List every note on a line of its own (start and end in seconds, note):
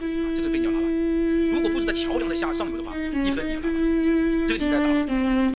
0.00 2.90 E4
2.90 3.13 D#4
3.13 3.37 C#4
3.37 3.61 D#4
3.62 4.59 E4
4.59 5.08 D4
5.08 5.54 C4